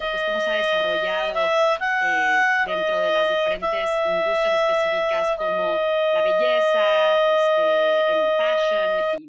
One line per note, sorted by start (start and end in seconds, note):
0.00 1.34 D#5
1.34 1.78 E5
1.79 2.67 F#5
2.67 3.56 D#5
3.61 5.37 E5
5.37 9.18 D#5